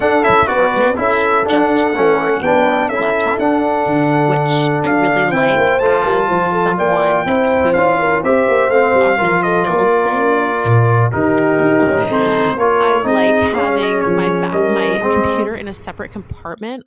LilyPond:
<<
  \new Staff \with { instrumentName = "trumpet" } { \time 4/4 \tempo 4 = 124 fis''8 e''8 d''4 e''4 fis''4~ | fis''4 g''4 e''4 fis''4~ | fis''2 f''4 g''4 | a''2 g''2 |
f''4 e''4 f''4. dis''8 | d''2. ais'4~ | ais'4 c''4 cis''4 dis''4 | f''8 dis''8 cis''4 dis''2 | }
  \new Staff \with { instrumentName = "horn" } { \time 4/4 a'4 b'4 a'2~ | a'4 b'4 a'2~ | a'2. c''4~ | c''8 ais'8 c''8 a'8 d''4 c''4~ |
c''8 ais'8 c''2 ais'8 a'8 | ais'2. g'4~ | g'4 a'4 ais'4 gis'4~ | gis'2 ais'4 gis'4 | }
  \new Staff \with { instrumentName = "trombone" } { \time 4/4 d'8 e'8 fis'4 e'4 d'4 | cis'4 d'4 e'4 d'4~ | d'2. e'4 | f'2. e'4 |
f'4 g'4 c'4 f'4~ | f'2. dis'4~ | dis'2 f'4 dis'4 | cis'2. c'4 | }
  \new Staff \with { instrumentName = "tuba" } { \time 4/4 d'8 cis'8 b4 cis'4 d'4 | a4 b4 cis'4 d'4 | d2 d'4 c'8 ais8 | a8 g8 f4 ais4 c'4 |
cis'4 c'8 ais8 a8 g8 f4 | ais2 ais,4 dis4 | dis'8 cis'8 c'4 ais4 c'4 | cis'4 f4 g4 gis4 | }
>>